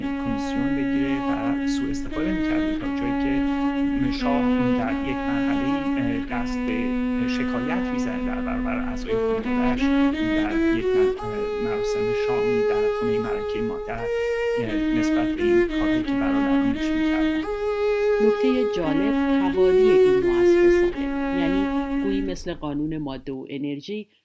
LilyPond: \new Staff \with { instrumentName = "viola" } { \time 4/4 \tempo 4 = 86 cis'2. dis'4 | cis'2 b4 cis'4~ | cis'4 b2.~ | b4 a8 b8 cis'8 dis'8 e'8 fis'8 |
gis'1 | ais'4 dis'4 f'8 dis'8 cis'4 | dis'4 gis'2 cis'4 | fis'4 f'4 cis'2 | }